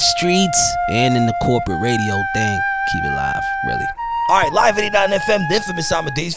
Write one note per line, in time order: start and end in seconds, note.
0.00 1.66 F5
1.66 3.93 G5
3.96 4.50 A#5
4.50 6.20 G#5